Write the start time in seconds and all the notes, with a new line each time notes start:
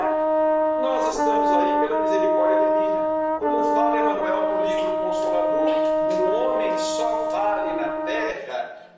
0.00 D#4
1.16 D4
1.89 D#4
3.41 D4
4.19 D#4